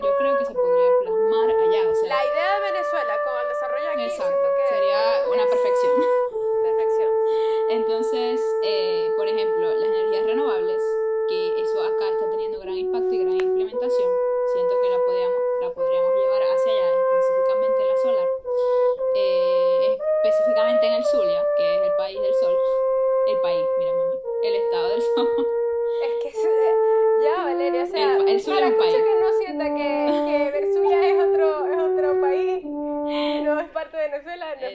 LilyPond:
\new Staff \with { instrumentName = "horn" } { \time 4/4 \tempo 4 = 57 cis''8 b'8 a'4 d''2 | cis''4 b'4 a'2~ | a'1 | fis'4 b'2 c''4~ |
c''4. b'8 c''4 dis''4 | d''4 c''2 ais'4~ | ais'4 a'4 f'8 g'8 a'4 | d'4 g'4 fis'4 d'4 | }